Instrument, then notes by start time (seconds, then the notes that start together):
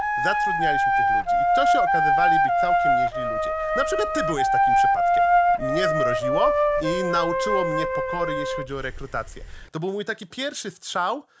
flute
0.00 G#5
0.60 G5
1.25 F5
1.86 G5
2.47 F5
3.11 D#5
4.36 G5
4.95 F5
5.58 D#5
6.21 D5
6.83 C5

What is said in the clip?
zatrudnialiśmy tych ludzi i to się okazywali być całkiem nieźli ludzie. Na przykład ty byłeś takim przypadkiem. Mnie zmroziło i nauczyło mnie pokory, jeśli chodzi o rekrutację. To był mój taki pierwszy strzał,